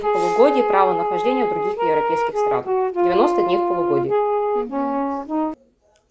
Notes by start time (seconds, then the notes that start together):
0.01 G#4
1.76 A#4
2.31 G#4
2.62 F#4
2.91 F4
4.06 G#4
4.66 C#4
5.26 D#4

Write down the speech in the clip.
в полугодии право нахождения в других европейских странах. 90 дней в полугодии. Угу.